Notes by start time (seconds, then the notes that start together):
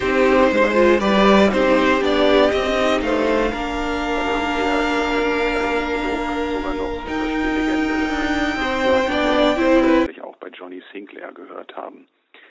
0.00 C4 D#4 G4 C5
0.51 G#3 C5
0.74 F4
1.00 G3 G4 B4 D5
1.49 C4 D#4 G4 C5
2.01 B3 D4 D5
2.50 C4 D#5
2.57 C4
2.78 D#4
3.01 A3 C5 F5
3.51 A#3 D4 A#4
7.04 D#4 G5
8.09 D4
8.56 C4 C5
9.07 B3 D4 D5
9.56 C4 E4 C5
9.81 B4